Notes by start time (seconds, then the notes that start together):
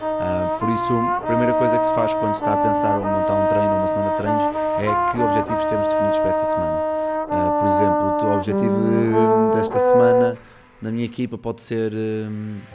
0.00 D#4
0.60 F4
1.22 D#4
2.40 D4
3.02 D#4
4.23 D4
4.52 D#4
4.85 F4
5.16 D4
5.47 D#4
7.27 D4
8.46 G3
9.09 A3
9.72 B3